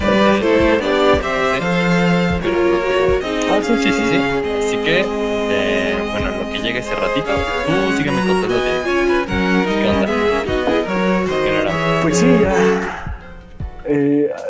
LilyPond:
<<
  \new Staff \with { instrumentName = "violin" } { \time 4/4 \tempo 4 = 149 d''4 c''4 d''4 e''4 | f''2 cis''2 | dis''4 f''2 dis''4~ | dis''1~ |
dis''2 f''4 fis''4 | ais''4 gis''2 fis''4 | dis''4 e''4 dis''4 cis''4 | dis''4 e''4 cis''4 a'4 | }
  \new Staff \with { instrumentName = "violin" } { \time 4/4 b'4 a'4 g'4 c''4~ | c''2 ais'2 | gis'1~ | gis'1~ |
gis'4 c''4 cis''2 | b'8 ais'8 dis''4 cis''8 b'8 ais'4~ | ais'4 gis'4 fis'8 gis'8 ais'4 | c''4 cis''4 gis'4 fis'4 | }
  \new Staff \with { instrumentName = "viola" } { \time 4/4 g'4 e'4 d'4 g'4 | a'2 f'4 fis'4 | dis'4 cis'2 c'4~ | c'1~ |
c'4 gis'2 cis'4 | fis'2 f'4 cis'4 | dis'8 cis'8 b8 cis'8 dis'8 e'8 fis'4~ | fis'4 gis'4 cis'2 | }
  \new Staff \with { instrumentName = "cello" } { \time 4/4 g4 a4 b4 c'4 | f2 ais2 | c'4 cis'4 cis4 gis4~ | gis1~ |
gis2 cis'8 b8 ais8 gis8 | fis4 b4 cis'4 fis4 | g4 gis8 ais8 b4 fis4 | dis4 e4 f4 fis4 | }
>>